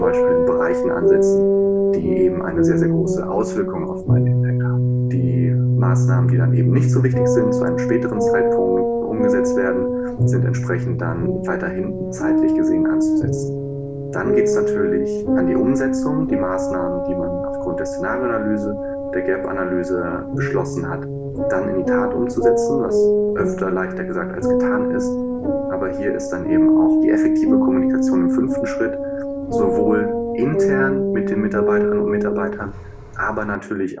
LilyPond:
\new Staff \with { instrumentName = "tuba" } { \time 4/4 \tempo 4 = 59 b4 g4 fis8 e8 fis4 | b,2. b4 | ais4 b4 b,4 fis4 | dis'4 cis4 gis4 c'4 |
cis'1 | cis4 cis'8 b8 ais8 gis8 fis4 | b4 cis'4 dis'4 c'4 | cis'4 ais4 g4 gis4 | }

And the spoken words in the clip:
Beispiel in Bereichen ansetzen, die eben eine sehr, sehr große Auswirkung auf meinen Impact haben. Die Maßnahmen, die dann eben nicht so wichtig sind, zu einem späteren Zeitpunkt umgesetzt werden, sind entsprechend dann weiter hinten zeitlich gesehen anzusetzen. Dann geht es natürlich an die Umsetzung, die Maßnahmen, die man aufgrund der Szenarioanalyse, der Gap-Analyse beschlossen hat, dann in die Tat umzusetzen, was öfter leichter gesagt als getan ist. Aber hier ist dann eben auch die effektive Kommunikation im fünften Schritt, sowohl intern mit den Mitarbeiterinnen und Mitarbeitern, aber natürlich